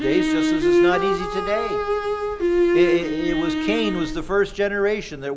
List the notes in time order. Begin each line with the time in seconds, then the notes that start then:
0.00 D#4
0.61 F4
0.91 G4
1.18 G#4
2.39 F4
3.01 D#4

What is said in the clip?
days, just as it's not easy today. It, was Cain was the first generation that